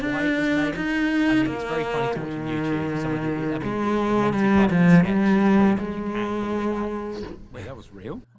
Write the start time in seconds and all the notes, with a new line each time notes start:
0.00 D4
0.76 D#4
1.46 A#3
2.16 D#3
3.63 G#3
4.33 G3
4.70 F3
5.04 G3
5.78 G#3